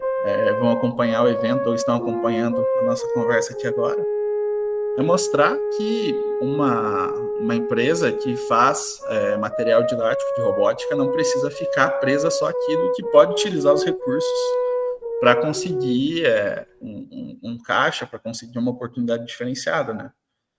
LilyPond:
\new Staff \with { instrumentName = "horn" } { \time 4/4 \tempo 4 = 120 c''2 cis''2 | f'4 c''4 ais'4 gis'4~ | gis'1~ | gis'1~ |
gis'2 cis''4 dis''4 | cis''4. b'4. cis''4~ | cis''4 b'4 ais'8 gis'8 fis'4 | b'2 ais'4 fis'4 | }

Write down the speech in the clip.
é, vão acompanhar o evento ou estão acompanhando a nossa conversa aqui agora, é mostrar que uma, uma empresa que faz é, material didático de robótica não precisa ficar presa só aquilo que pode utilizar os recursos para conseguir é, um, um, caixa, para conseguir uma oportunidade diferenciada, né?